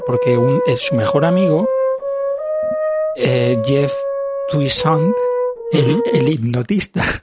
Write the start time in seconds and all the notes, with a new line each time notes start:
0.00 B4
0.81 C#5
1.59 C5
1.98 C#5
2.37 D#5
3.18 C#5
4.76 B4
5.56 A#4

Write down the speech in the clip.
porque un, eh, su mejor amigo, eh, Jeff Toussaint, el, el hipnotista,